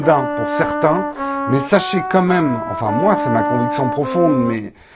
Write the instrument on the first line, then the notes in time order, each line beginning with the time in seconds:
trombone
0.02 D4
1.15 C#4
1.71 F#4
2.27 E4
2.86 D4
4.00 C4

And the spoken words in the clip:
pour certains, mais sachez quand même, enfin moi c'est ma conviction profonde, mais